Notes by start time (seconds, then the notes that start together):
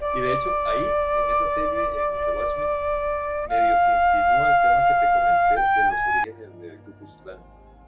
0.00 D5
3.48 F5
5.56 G5
5.90 G#5